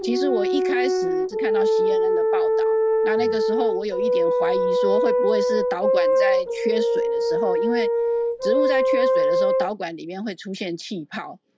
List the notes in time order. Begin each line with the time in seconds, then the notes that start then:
0.00 F#4
1.31 A4
3.90 B4
5.80 C5
6.46 A#4
8.39 C5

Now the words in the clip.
其实我一开始是看到 CNN 的报道，那那个时候我有一点怀疑，说会不会是导管在缺水的时候，因为 植物在缺水的时候，导管里面会出现气泡。